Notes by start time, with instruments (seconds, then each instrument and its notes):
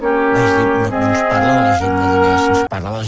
0.00 bassoon A#3, clarinet C#4, oboe G4, flute C#5
0.88 clarinet C4, bassoon C4, oboe G#4, flute D#5
1.35 flute F5
1.79 bassoon A#3, clarinet C#4, oboe A#4, flute F#5